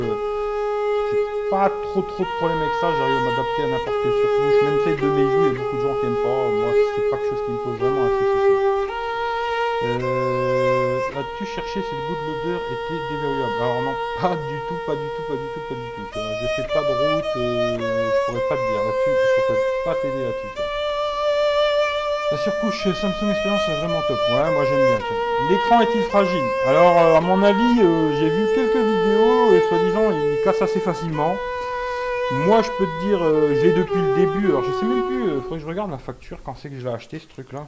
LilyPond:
\new Staff \with { instrumentName = "violin" } { \time 4/4 \tempo 4 = 54 gis'2 ais'4. gis'8~ | gis'8 g'8 gis'2 g'4 | ais'4 c''4 ais'2~ | ais'2~ ais'8 dis''8 d''8 dis''8 |
cis''8 c''2 d''4.~ | d''8 dis''4 d''8 c''8 ais'4 c''8~ | c''8 ais'8 a'2. | b'2 a'8 g'8 fis'4 | }